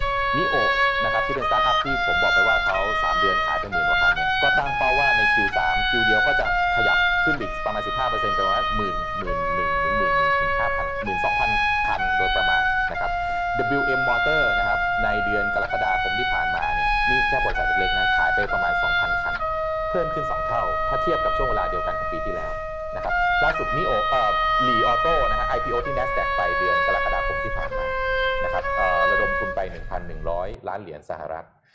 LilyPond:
\new Staff \with { instrumentName = "oboe" } { \time 4/4 \tempo 4 = 65 cis''4. dis''8 f''4 dis''4 | f''8 fis''8 gis''4 fis''4 f''4 | dis''2 cis''2 | gis''4 fis''4 f''2~ |
f''4 fis''4 gis''4 fis''4 | f''4 dis''2.~ | dis''4 f''8 dis''2~ dis''8 | cis''2 c''4 cis''4 | }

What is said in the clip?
นิโอ นะครับที่เป็นสตาร์ทอัพที่ผมบอกไปว่าเขา3 เดือนขายไปหมื่นกว่าคันเนี่ยก็ตั้งเป้าว่าใน Q3 Q เดียวก็จะขยับ ขึ้นอีกประมาณ 15%ไปว่าหมื่นหมื่นหนึ่งถึงหมื่นหนึ่งถึงห้าพันหมื่นสองพัน คันโดยประมาณนะครับ WM Motor นะครับในเดือนกรกฎาคมที่ผ่านมาเนี่ยนี่แค่บริษัทเล็กๆนะขายไปประมาณ 2,000 คัน เพิ่มขึ้น 2 เท่า ถ้าเทียบกับช่วงเวลาเดียวกันของปีที่แล้ว นะครับล่าสุดนิโอเอ่อ หลีออโต้นะฮะ IPO ที่ NASDAQ ไปเดือนกรกฎาคมที่ผ่านมา นะครับระดมทุนไป 1,100 ล้านเหรียญสหรัฐ